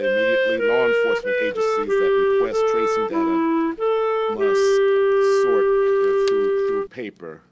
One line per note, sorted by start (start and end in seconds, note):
0.00 0.58 C5
0.58 1.20 A#4
1.22 1.54 B4
1.54 1.86 A4
1.86 2.49 G4
2.49 3.11 A4
3.11 3.73 E4
3.77 4.38 A4
4.38 6.87 G4